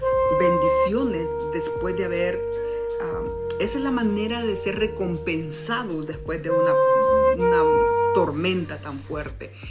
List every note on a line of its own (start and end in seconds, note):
0.00 0.90 C5
0.90 6.44 A#4
6.46 7.36 C5
7.36 8.28 A#4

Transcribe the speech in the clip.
bendiciones después de haber ah, esa es la manera de ser recompensado después de una, una tormenta tan fuerte.